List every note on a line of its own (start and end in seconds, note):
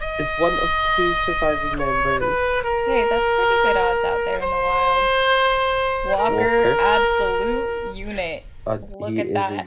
0.00 1.76 D#5
1.78 2.20 C#5
2.20 2.63 B4
2.63 4.39 A#4
4.40 6.16 C5
6.17 7.94 A#4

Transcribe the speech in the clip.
is one of two surviving members. Hey, that's pretty good odds out there in the wild. Walker, Walker. absolute unit. Uh, Look he at is that.